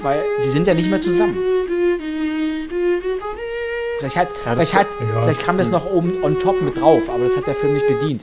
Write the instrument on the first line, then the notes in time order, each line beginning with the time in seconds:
viola
0.00 G#4
0.70 D#4
1.03 F4
1.33 F#4
1.68 F4
1.99 D#4
2.70 F4
3.01 F#4
3.20 G#4
3.37 A#4
4.05 G#4
6.05 F#4
6.74 E4
7.08 F#4
7.42 G#4